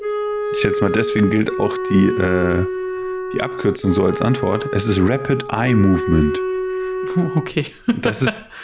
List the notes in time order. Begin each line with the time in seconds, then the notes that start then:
0.00 G#4
1.46 F#4
3.78 G#4
5.64 F#4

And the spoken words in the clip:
Ich schätze mal, deswegen gilt auch die, äh, die Abkürzung so als Antwort. Es ist Rapid Eye Movement. Okay. Das ist